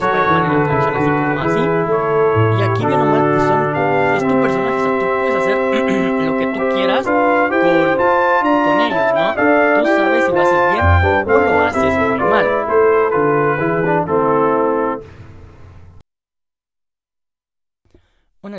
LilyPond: <<
  \new Staff \with { instrumentName = "trumpet" } { \time 4/4 \tempo 4 = 128 cis''4 b'2. | cis''2 a'2 | f''4 e''2.~ | e''2. f''4 |
g''4 a''4 ais''4 a''8 g''8 | f''4 g''4 a''4 g''4 | f''4 e''4 d''4 c''4 | b'2 a'2 | }
  \new Staff \with { instrumentName = "horn" } { \time 4/4 a'2. gis'4 | a'4. g'8 fis'2 | g'1~ | g'2 c''4 b'4 |
c''2 d''4 e''4 | d''4. c''4. d''8 b'8 | a'4 g'8 a'8 b'4 a'4~ | a'4 gis'4 e'2 | }
  \new Staff \with { instrumentName = "trombone" } { \time 4/4 fis'4. e'8 fis'4 e'4~ | e'2 d'2~ | d'4 c'2.~ | c'2 g'4 f'4 |
g'4 f'2 e'4 | a'4 g'4 f'4. d'8 | c'8 d'8 e'4 f'8 e'4. | f'4 e'8 d'8 c'2 | }
  \new Staff \with { instrumentName = "tuba" } { \time 4/4 fis8 e8 d8 cis8 d4 e4 | a4 a,4 d2 | b4 c'2.~ | c'2. d'4 |
e'4 f'4 d'4 cis'4 | d'4 e'4 f'4 f,8 g8 | a8 b8 c'4 gis4 a4 | d4 e4 a2 | }
>>